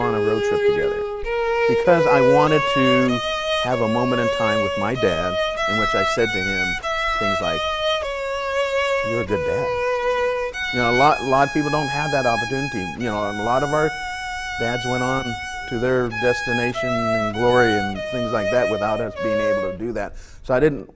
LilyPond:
\new Staff \with { instrumentName = "violin" } { \time 4/4 \tempo 4 = 97 gis'2 ais'4 b'4 | cis''4 dis''4 cis''2 | dis''4 e''4 fis''4 e''4 | dis''4 cis''2 b'4~ |
b'4 fis''4 gis''2~ | gis''4 fis''2.~ | fis''2 gis''4 e''4 | fis''4 dis''2 cis''4 | }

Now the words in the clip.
on a road trip together? Because I wanted to have a moment in time with my dad in which I said to him things like, You're a good dad. You know, a lot, a lot of people don't have that opportunity. You know, a lot of our dads went on to their destination and glory and things like that without us being able to do that. So I didn't